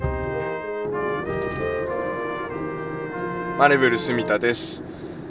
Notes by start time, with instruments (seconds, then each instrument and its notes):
0.00 tuba C4, trombone D#4, horn G4, trumpet C5
0.32 tuba A#3
0.61 tuba G#3, horn G#4
0.92 trombone F4, trumpet D5
1.22 tuba G3, trombone G4, horn A#4, trumpet D#5
1.57 tuba A3, horn C5
1.87 tuba A#3, trombone F4, trumpet D5
2.17 horn A#4
2.49 tuba D#3, trombone G4, trumpet C5
3.11 tuba F3, trombone F4
3.76 horn A4
4.04 trombone D#4